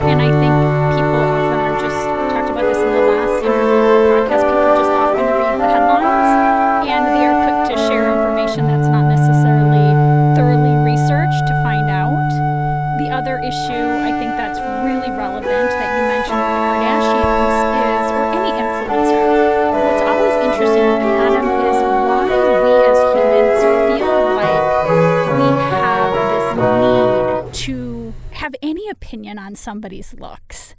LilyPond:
<<
  \new Staff \with { instrumentName = "flute" } { \time 4/4 \tempo 4 = 70 a'2. b'4 | c''4 d''4 e''8 f''8 g''4 | fis''4 e''4 fis''2~ | fis''1~ |
fis''2 gis''4 a''4~ | a''2 fis''4 e''4~ | e''4 fis''4 dis''4 e''4 | dis''4 cis''2 b'4 | }
  \new Staff \with { instrumentName = "violin" } { \time 4/4 fis'2. gis'4 | a'4 g'2 a'4~ | a'1~ | a'1~ |
a'2 b'4 cis''4~ | cis''2 a'4 b'4 | a'8 g'8 fis'2 gis'4 | fis'8 b'4. ais'4 fis'4 | }
  \new Staff \with { instrumentName = "trombone" } { \time 4/4 d'1 | e'4 d'4 c'8 d'8 e'4 | d'4 cis'4 d'2~ | d'1~ |
d'2. e'4~ | e'2 d'2 | cis'2 b4. cis'8 | dis'8 fis'8 gis'8 cis'8 fis'8 e'8 dis'4 | }
  \new Staff \with { instrumentName = "double bass" } { \time 4/4 d2 d'8 c'8 b4 | a4 b4 c'4 cis'4 | d'4 a4 d2~ | d1 |
d'4 c'4 b4 a4~ | a2 d'4 gis4 | a4 ais4 b4 gis8 ais8 | b8 dis8 e8 cis8 fis4 b,4 | }
>>